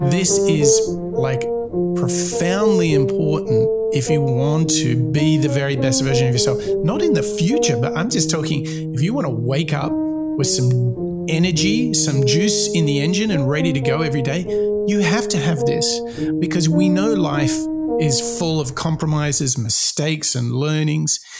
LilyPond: \new Staff \with { instrumentName = "tuba" } { \time 4/4 \tempo 4 = 104 f8 g8 a8 f8 ais4 f4 | ais8 a8 g4 a4 ais4 | dis4 dis'8 cis'8 c'8 ais8 gis8 g8 | gis4 ais4 dis2~ |
dis4 dis'4 fis4 f4 | dis4 gis2 cis'8 c'8 | ais4 gis2 ais4 | dis4 d'4 dis'4 ais4 | }